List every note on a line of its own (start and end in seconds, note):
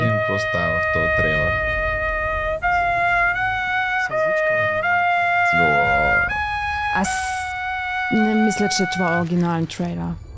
0.00 2.59 D#5
2.62 3.34 F5
3.34 4.08 F#5
4.09 4.82 D#5
4.82 6.28 F5
6.28 7.02 G#5
7.04 9.26 F#5